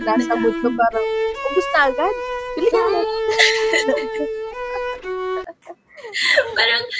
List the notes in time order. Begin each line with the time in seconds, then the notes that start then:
0.00 E4
0.92 A4
1.34 C#5
1.82 B4
2.72 A4
4.52 B4
5.03 F#4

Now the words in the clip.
Nasa mood ko parang, ubus na agad. Pili ka na. parang